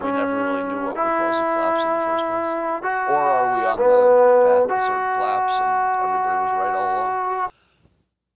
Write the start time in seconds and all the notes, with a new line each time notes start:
0.01 C#4
0.95 E4
2.83 F#4
3.78 B3
4.68 F#4